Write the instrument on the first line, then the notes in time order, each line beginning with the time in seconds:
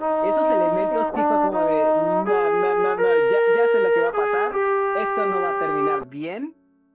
trombone
0.00 D#4
1.15 D4
1.51 D#4
2.25 G#4
2.97 A#4
4.13 G#4
4.51 G4